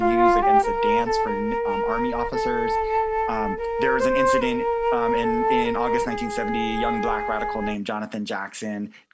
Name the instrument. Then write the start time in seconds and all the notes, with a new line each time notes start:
flute
0.00 F4
0.41 G4
0.63 A#4
1.05 A4
1.26 A#4
2.32 A4
3.58 A#4
3.99 C5
4.41 A#4
5.22 A4
5.64 A#4
6.07 G#4